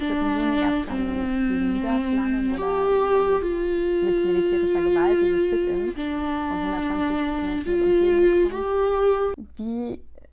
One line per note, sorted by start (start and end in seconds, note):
0.00 0.85 D4
0.89 2.58 C4
2.58 3.41 G4
3.41 5.95 F4
5.96 7.65 D4
7.65 8.50 F4
8.50 9.34 G4